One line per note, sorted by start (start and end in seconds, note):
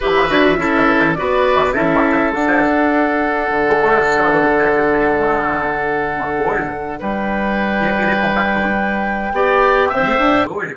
0.00 0.30 E4
0.00 0.28 G4
0.00 0.58 B4
0.00 1.14 E5
0.28 0.56 D4
0.28 0.57 F#4
0.56 1.15 C#4
0.56 1.16 E4
0.56 1.18 A4
1.14 1.75 B3
1.14 1.74 F#4
1.14 1.75 B4
1.14 1.72 D5
1.74 2.33 C#4
1.74 2.33 E4
1.74 6.99 A4
1.74 2.32 E5
2.33 9.32 D4
2.33 3.50 D4
2.33 6.99 F#5
3.50 6.99 D3
6.99 9.32 G3
6.99 9.32 B4
6.99 10.47 G5
9.32 9.90 B3
9.32 9.92 G4
9.32 9.89 D5
9.89 10.18 C4
9.89 10.47 C5
9.89 10.47 E5
10.18 10.47 D4